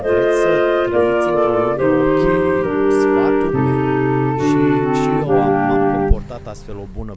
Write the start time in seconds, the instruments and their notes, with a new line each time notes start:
0.00 tuba A3, clarinet F4 C5, flute D#5
0.90 tuba A#3, clarinet A#4, flute D5
1.32 clarinet A4
1.76 tuba D#3, clarinet D#4 G4, flute C5
2.19 tuba F3
2.62 tuba G3, clarinet D4, flute A#4
3.51 tuba C3, clarinet D#4, flute A4
4.36 tuba D3, clarinet D4 F#4
4.80 clarinet C4
5.24 tuba G3, clarinet A#3 D4, flute G4